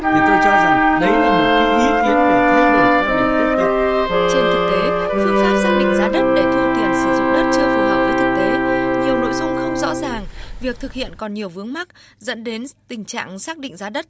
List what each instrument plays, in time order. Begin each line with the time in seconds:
0.00 bassoon D#4, clarinet D#4, oboe G4, flute G5
1.00 bassoon A3, oboe C5, flute F5
2.01 bassoon B3, clarinet D4, oboe D5
3.05 bassoon C4, clarinet D#4, flute D#5
3.57 clarinet G4, oboe C5
4.08 bassoon F3, clarinet G#4, flute D5
5.08 bassoon G3, clarinet G4, oboe B4
5.59 clarinet F4, flute C5
6.08 bassoon C3, clarinet E4, oboe G4